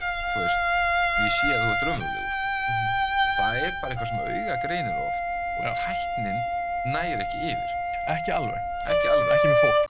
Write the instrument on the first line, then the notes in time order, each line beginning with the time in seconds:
violin
0.00 F5
1.99 G5
3.95 F5
8.87 D5